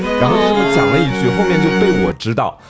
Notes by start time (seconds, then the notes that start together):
0.00 G#3 B3 B4 D#5
0.28 A4
0.52 C#3 C#4 G#4 F5
1.08 F#3 A#4 F#5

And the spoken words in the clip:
然后就这么讲了一句，后面就被我知道。